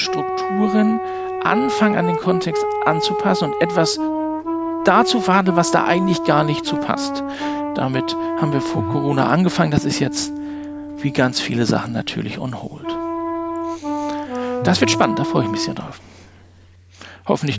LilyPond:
\new Staff \with { instrumentName = "saxophone" } { \time 4/4 \tempo 4 = 122 fis'2. gis'4 | a'8 fis'8 gis'2. | dis'4 e'4 fis'4 e'4~ | e'4. d'8 cis'4 d'4 |
e'2. d'4~ | d'1~ | d'2 e'2 | d'4 b4 e'2 | }